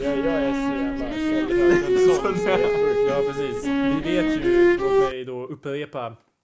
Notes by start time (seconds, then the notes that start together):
0.02 C#4
1.10 D#4
1.49 F4
1.83 F#4
2.18 G#4
3.63 C#4
4.03 D#4
4.43 F4
4.78 G4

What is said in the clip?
Jag, är så jävla Kjell Höglund-såld det. Ja, precis. Vi vet ju, låt mig då upprepa.